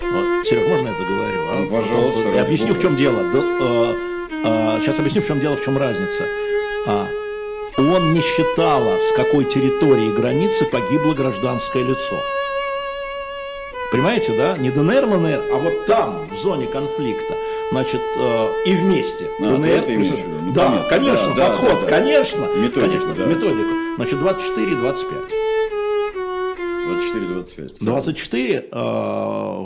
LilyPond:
\new Staff \with { instrumentName = "violin" } { \time 4/4 \tempo 4 = 70 f'8 a'8 ais'4 a'4 f'4~ | f'4 dis'4 gis'2~ | gis'4 cis''8 b'8 a'4 gis'4 | a'8 b'8 cis''2. |
b'8 a'8 gis'2 a'4~ | a'1 | d''8 cis''8 b'8 a'8 gis'8 fis'8 e'4 | fis'4. a'8 gis'8 fis'8 f'4 | }